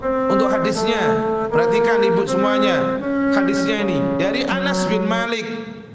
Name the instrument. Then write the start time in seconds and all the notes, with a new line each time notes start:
bassoon
0.01 C4
0.74 A3
1.50 A#3
2.26 C4
2.99 C#4
3.76 C#3
4.49 F#3